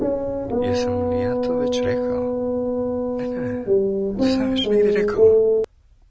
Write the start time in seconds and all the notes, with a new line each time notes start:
0.00 C#4
0.50 B3
3.66 G3
4.18 C4
4.64 G#3
5.16 A3